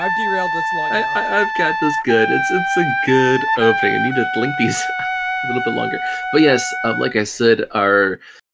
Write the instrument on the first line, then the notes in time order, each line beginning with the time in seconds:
trumpet
0.00 A5
2.07 G5
3.07 A5
3.59 G5
4.10 F#5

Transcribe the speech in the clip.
I've derailed this long I, enough. I, i've got this good. It's it's a good opening. I need to link these a little bit longer. But yes um, like i said our